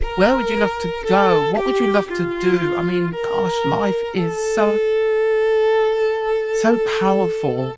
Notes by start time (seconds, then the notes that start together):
0.02 A#4
1.03 A4
1.56 G4
2.09 F4
3.12 A#4
4.15 A4